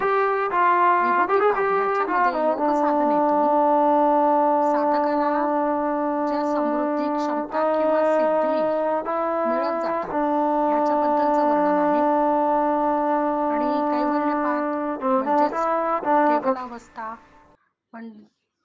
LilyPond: \new Staff \with { instrumentName = "trombone" } { \time 4/4 \tempo 4 = 116 g'4 f'4. g'16 gis'16 g'4 | f'8 dis'8 d'2.~ | d'1~ | d'2~ d'8 dis'4.~ |
dis'4. e'2 d'8~ | d'1~ | d'1~ | d'4 c'8 d'8 e'4 d'8. c'16 | }